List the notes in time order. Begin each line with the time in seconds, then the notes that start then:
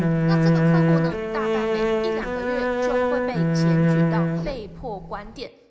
0.00 E3
1.11 A3
2.23 B3
3.34 E3